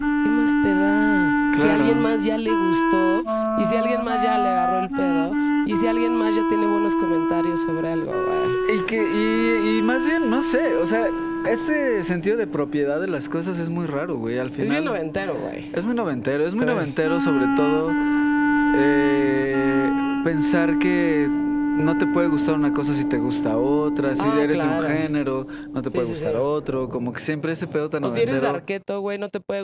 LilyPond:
\new Staff \with { instrumentName = "clarinet" } { \time 4/4 \tempo 4 = 74 d'2. e'4 | a4 b4 cis'8 d'8 e'4~ | e'2 fis'4 e'4~ | e'2. d'4~ |
d'1~ | d'4 cis'4 d'2 | cis'4 d'2.~ | d'1 | }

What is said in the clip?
¿qué más te da? Si a alguien más ya le gustó, y si alguien más ya le agarró el pedo, y si alguien más ya tiene buenos comentarios sobre algo, güey. Y que, y, y más bien, no sé, o sea, este sentido de propiedad de las cosas es muy raro, güey. Al Es final. bien noventero, güey. Es muy noventero, es muy noventero sobre todo eh, pensar que no te puede gustar una cosa si te gusta otra, si Ah, eres de un claro. género, no te Sí, puede sí, gustar sí. otro, como que siempre ese pedo tan O si eres arqueto, güey, no te puede